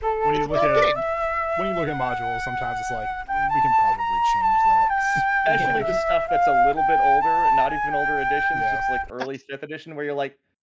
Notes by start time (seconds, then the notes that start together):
0.01 A4
0.49 D5
0.95 E5
1.85 F#5
3.27 G5
3.49 A5
3.97 A#5
4.42 A5
4.89 G5
5.80 E5
6.27 F5
6.76 G5
7.21 A5
7.67 G#5
7.90 G5